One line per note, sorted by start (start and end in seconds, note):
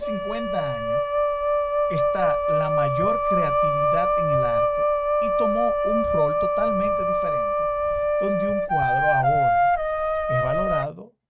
0.00 8.68 D5
8.68 9.22 G5
9.22 9.76 F5
9.76 10.85 D#5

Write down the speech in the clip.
50 años está la mayor creatividad en el arte y tomó un rol totalmente diferente, donde un cuadro ahora es valorado